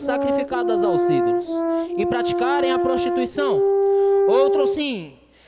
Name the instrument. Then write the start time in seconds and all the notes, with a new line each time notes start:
horn
0.00 C#4
0.50 F4
1.44 E4
1.87 F4
3.35 G4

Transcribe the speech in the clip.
sacrificadas aos ídolos e praticarem a prostituição. Outro sim,